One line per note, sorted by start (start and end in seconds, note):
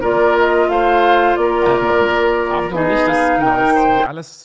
0.00 0.68 A#3
0.00 2.71 F4
0.00 0.67 A#4
0.00 0.37 D5
0.38 0.69 D#5
0.68 1.35 A3
0.68 1.38 C5
0.68 1.35 F5
1.35 2.70 A#3
1.35 2.75 A#4
1.35 2.70 D5
2.70 3.37 B3
2.70 4.06 D#4
2.70 3.39 G#4
2.70 3.07 D#5
3.07 3.40 F5
3.39 4.06 D#3
3.39 3.72 A#4
3.39 4.06 G5
3.75 4.06 C5